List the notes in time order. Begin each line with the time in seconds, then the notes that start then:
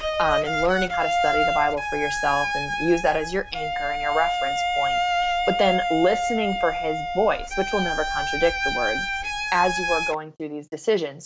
0.00 D#5
0.45 F5
0.69 F#5
0.89 F5
1.76 G#5
3.53 F5
7.50 G5
9.24 G#5